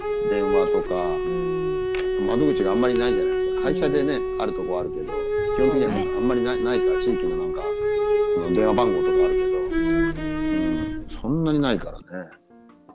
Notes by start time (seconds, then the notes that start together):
0.00 G#4
0.85 F#4
5.07 G#4
5.93 F#4
7.59 G#4
8.44 F#4
9.70 E4
10.16 D#4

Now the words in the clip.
電話とかうん。窓口があんまりないじゃないですか。会社でね、あるとこはあるけど基本的にはあんまりないないから地域のなんかあの電話番号とかあるけど、ううん。ん、そんなにないからね。